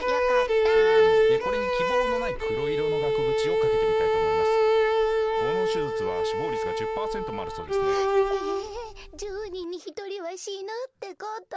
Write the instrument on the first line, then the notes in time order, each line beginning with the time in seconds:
violin
0.00 B4
0.48 A4
1.40 B4
2.39 A4
7.67 G4